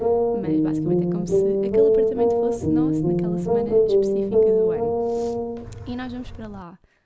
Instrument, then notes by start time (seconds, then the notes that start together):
tuba
0.00 A#3
0.43 D#3
0.85 F3
1.29 G3
1.71 A3
2.16 A#3
2.62 D#3
3.03 F3
3.45 A#3
3.70 A3
3.88 G3
4.31 A3
4.75 A#3